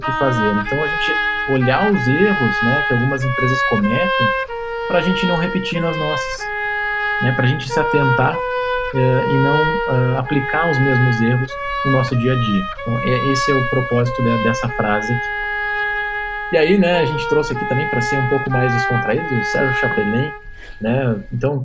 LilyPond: \new Staff \with { instrumentName = "oboe" } { \time 4/4 \tempo 4 = 94 dis'4 gis'4. g'8 gis'4~ | gis'4 cis''4 c''4 ais'4~ | ais'4 c''4 gis'2 | ais'4 b'4 ais'2 |
gis'2 cis''4 dis''4 | cis''2 c''4 gis'4~ | gis'2~ gis'8 ais'4 gis'8~ | gis'4 g'4 gis'2 | }